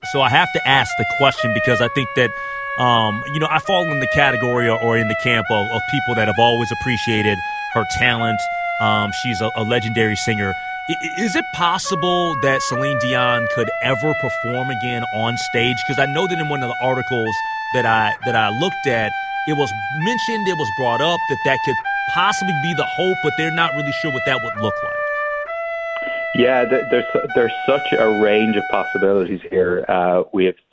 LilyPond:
\new Staff \with { instrumentName = "trumpet" } { \time 4/4 \tempo 4 = 66 fis''4 f''8 dis''8 cis''2 | dis''4 e''4 fis''4 gis''4~ | gis''8 fis''8 f''4 fis''2~ | fis''4 cis''4 d''4 e''4 |
fis''2. a''4 | g''2 a''2 | g''4 fis''4 e''4 d''4 | e''2 fis''2 | }